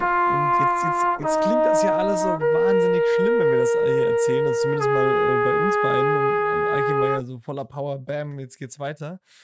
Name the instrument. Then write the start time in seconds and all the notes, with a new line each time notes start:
trombone
0.00 F4
1.23 D#4
2.39 A#4
4.79 G#4